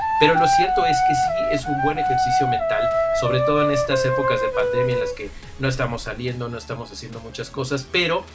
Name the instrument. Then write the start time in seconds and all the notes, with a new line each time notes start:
flute
0.00 A5
0.34 G5
0.65 F#5
1.27 E5
1.63 F#5
1.77 G5
1.94 F#5
2.59 E5
3.23 D5
3.89 C5
4.52 B4